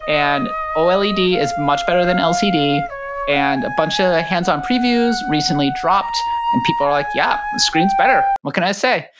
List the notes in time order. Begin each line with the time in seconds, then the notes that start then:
0.00 D#5
1.31 F5
2.89 C#5
3.32 F#5
3.53 G#5
4.39 F#5
6.00 A#5
6.85 G#5
7.72 G5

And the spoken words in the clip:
And OLED is much better than LCD. And a bunch of hands on previews recently dropped, and people are like, yeah, the screen's better. What can I say?